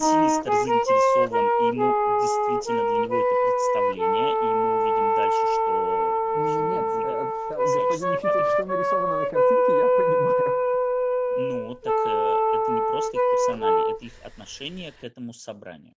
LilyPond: \new Staff \with { instrumentName = "saxophone" } { \time 4/4 \tempo 4 = 137 dis'4 gis'8 ais'8 c''4 ais'4 | gis'2 ais'4 b'4~ | b'4 a'2.~ | a'1~ |
a'4~ a'16 b'4 cis''8 d''4 cis''16~ | cis''4~ cis''16 b'2~ b'8.~ | b'2. a'4~ | a'2 b'4 a'4 | }